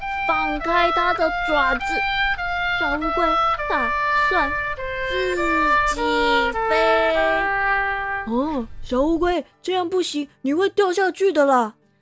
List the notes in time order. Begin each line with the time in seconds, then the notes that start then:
0.00 G5
0.59 E5
1.19 F5
1.79 G5
2.37 F5
3.00 E5
3.57 D5
4.77 C5
5.36 D5
5.96 A#4
6.53 A4
7.14 G4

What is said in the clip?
放开他的爪子。小乌龟打算自己飞。哦，小乌龟，这样不行，你会掉下去的啦！